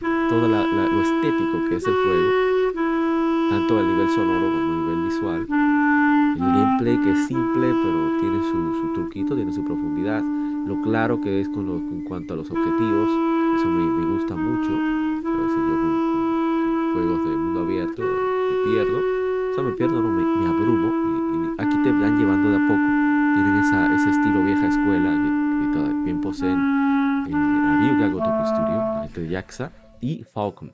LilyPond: \new Staff \with { instrumentName = "clarinet" } { \time 4/4 \tempo 4 = 66 e'2 fis'4 e'4~ | e'2 d'4 c'8 d'8 | e'2 d'2~ | d'4.~ d'16 e'2 dis'16~ |
dis'8. e'2. fis'16~ | fis'4.~ fis'16 e'2 d'16~ | d'1~ | d'4 cis'4 d'4 a4 | }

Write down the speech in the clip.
todo lo estético que es el juego tanto a nivel sonoro como a nivel visual. El gameplay que es simple, pero tiene su, truquito, tiene su profundidad. Lo claro que es con, en cuanto a los objetivos, eso me, gusta mucho. A veces yo con, juegos de mundo abierto me pierdo. O sea, me pierdo, no, me, abrumo. Y, aquí te van llevando de a poco. Tienen esa, ese estilo vieja escuela que, que bien poseen el Ryuga Gotoku Studio, la gente de Yaxa y Falcon.